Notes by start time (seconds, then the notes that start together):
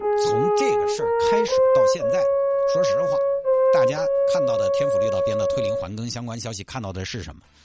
0.00 G#4
0.98 A#4
1.48 C5
1.99 C#5
3.44 C5
3.94 C#5